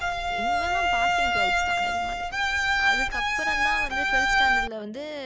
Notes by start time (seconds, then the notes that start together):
0.00 F5
2.31 G5
3.11 G#5
3.90 G5